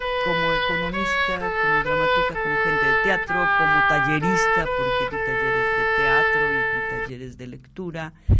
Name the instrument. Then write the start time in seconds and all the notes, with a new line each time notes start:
oboe
0.00 B4
0.92 C#5
1.40 A4
1.85 B4
2.34 A4
3.27 G4
4.21 A4
4.64 B4
5.11 A4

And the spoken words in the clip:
como economista, como dramaturga, como gente de teatro, como tallerista, porque di talleres de teatro y di talleres de lectura,